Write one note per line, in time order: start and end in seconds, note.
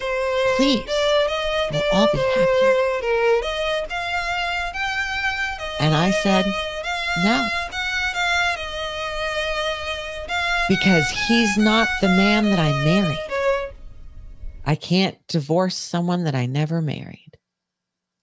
0.00 0.85 C5
0.87 1.27 D5
1.27 1.70 D#5
1.72 2.15 D5
2.15 3.01 C5
3.01 3.42 A#4
3.42 3.85 D#5
3.89 4.73 F5
4.73 5.58 G5
5.58 6.83 D#5
6.83 7.69 F5
7.71 8.14 F#5
8.14 8.56 F5
8.56 10.27 D#5
10.28 10.70 F5
10.70 11.13 F#5
11.15 11.58 G#5
11.59 12.02 F#5
12.02 12.42 F5
12.42 13.28 D#5
13.28 13.71 C#5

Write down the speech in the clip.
Please, we'll all be happier. And I said, No. Because he's not the man that I married. I can't divorce someone that I never married.